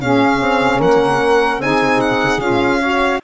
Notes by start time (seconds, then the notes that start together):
0.00 C#4 G#4 F5
0.40 C4
0.78 A#3 A#4 F#5
1.58 C4 D#4 G#4 G#5
2.00 F#5
2.39 C#4 F4 F5
2.78 F#4 C#5